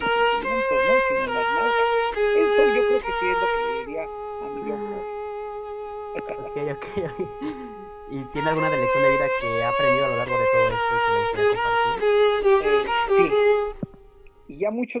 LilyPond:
\new Staff \with { instrumentName = "violin" } { \time 4/4 \tempo 4 = 140 ais'4 c''2 ais'4~ | ais'4 gis'2 ais'4~ | ais'4 gis'2.~ | gis'1~ |
gis'2.~ gis'8 ais'8 | c''2 cis''2 | c''4 ais'4. gis'8 ais'4 | gis'4 g'8 gis'8 ais'8 g'8 gis'4 | }